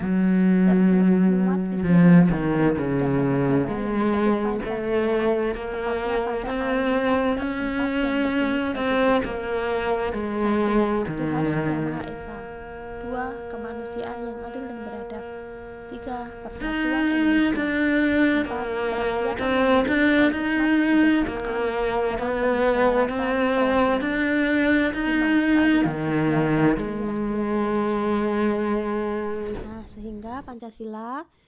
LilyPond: \new Staff \with { instrumentName = "cello" } { \time 4/4 \tempo 4 = 65 fis2 f8 dis8 cis4 | gis4 a4 ais4 c'4 | cis'4. c'8 ais4 gis4 | dis4 ais2.~ |
ais2 dis'4 d'4 | ais4 c'8 d'8 dis'4 ais4 | b4 c'4 d'4 dis'4 | dis4 gis2. | }